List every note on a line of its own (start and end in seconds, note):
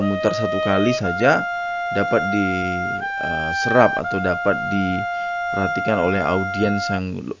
0.00 1.00 D#5
1.02 3.00 F5
3.00 4.00 G5
4.02 6.99 F5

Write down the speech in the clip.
mutar satu kali saja dapat diserap uh, atau dapat diperhatikan oleh audiens yang